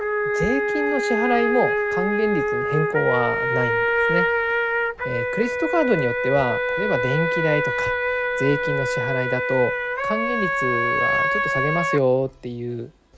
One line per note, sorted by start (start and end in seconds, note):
0.00 2.94 G#4
2.94 4.94 A#4
5.00 9.97 B4
9.97 11.97 C#5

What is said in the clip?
税金の支払いも還元率に変更はないんですね。えー、クレジットカードによっては例えば電気代とか税金の支払いだと還元率はちょっと下げますよっていう